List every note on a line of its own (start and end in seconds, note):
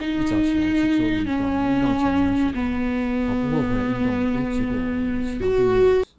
0.00 1.25 D#4
1.25 2.53 C#4
2.54 5.41 B3
5.41 6.03 F#4